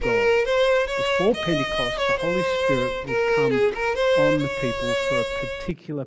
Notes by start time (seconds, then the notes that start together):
0.01 A#4
0.45 C5
0.87 C#5
1.34 D#5
1.97 C#5
2.17 C5
3.07 A#4
3.50 G#4
3.74 A#4
3.95 C5
4.38 C#5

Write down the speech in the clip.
God. Before Pentecost, the Holy Spirit would come on the people for a particular